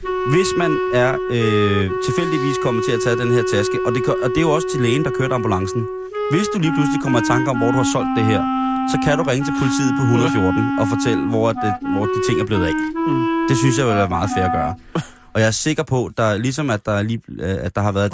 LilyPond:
\new Staff \with { instrumentName = "clarinet" } { \time 4/4 \tempo 4 = 130 fis'2. gis'4 | fis'1~ | fis'1~ | fis'4~ fis'16 gis'4 cis'4 dis'8.~ |
dis'16 cis'4 c'2~ c'8.~ | c'16 cis'2.~ cis'8.~ | cis'4 b8 cis'8 fis'4 dis'4 | e'2 ais8 b16 cis'16 b4 | }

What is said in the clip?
Hvis man er øh, tilfældigvis kommet til at tage den her taske, og det, og det er jo også til lægen, der kørte ambulancen. Hvis du lige pludselig kommer i tanke om, hvor du har solgt det her, så kan du ringe til politiet på 114 og fortælle, hvor, det, hvor de ting er blevet af. Mm. Det synes jeg vil være meget fair at gøre. Og jeg er sikker på, der, ligesom at der, lige, øh, at der har været